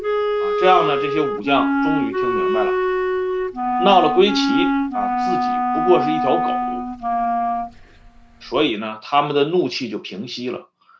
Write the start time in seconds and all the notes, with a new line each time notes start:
0.00 G#4
1.43 C#4
2.10 F#4
3.53 B3
4.22 C#4
4.89 B3
6.99 A#3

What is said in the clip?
啊！这样呢，这些武将终于听明白了，闹了归齐啊，自己不过是一条狗，所以呢，他们的怒气就平息了。